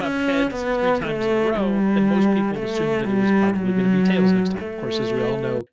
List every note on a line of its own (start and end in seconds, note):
0.00 0.50 C#4
0.50 1.01 B3
1.03 1.53 A3
1.56 2.55 G3
2.55 3.05 A3
3.05 3.54 G3
3.54 4.56 F#3
4.59 5.61 A3